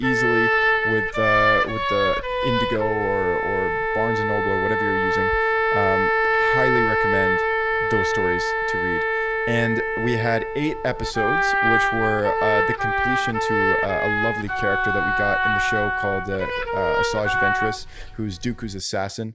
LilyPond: \new Staff \with { instrumentName = "oboe" } { \time 4/4 \tempo 4 = 108 a'2 d''4 cis''4 | b'4 a'2.~ | a'1~ | a'1~ |
a'1 | g'2 a'4 g'4 | a'4 gis'4 fis'2~ | fis'4. b'8 ais'4 fis'4 | }